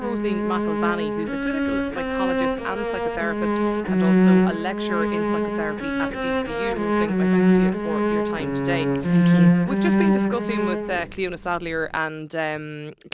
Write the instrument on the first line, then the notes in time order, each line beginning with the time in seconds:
cello
0.00 G#3
1.27 C#4
1.95 C4
2.57 A#3
3.19 G#3
3.87 F#3
4.49 G#3
5.79 C#4
6.14 C4
6.45 A#3
6.76 G#3
7.08 F#3
7.72 G#3
8.39 C#3
9.03 F3
9.67 G3
10.30 G#3